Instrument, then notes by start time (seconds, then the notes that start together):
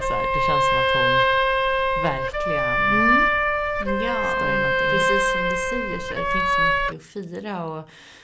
oboe
0.00 C5
2.33 D5
3.85 C5
6.14 C#5